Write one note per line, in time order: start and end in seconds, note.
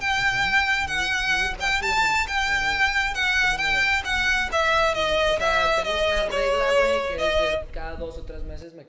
0.00 0.87 G5
0.87 1.54 F#5
1.59 1.82 G5
1.82 2.26 A5
2.27 3.14 G5
3.14 3.57 F#5
3.57 4.02 G5
4.04 4.49 F#5
4.52 4.94 E5
4.94 5.39 D#5
5.39 5.84 E5
5.84 6.28 D#5
6.31 7.18 C#5
7.18 7.62 D#5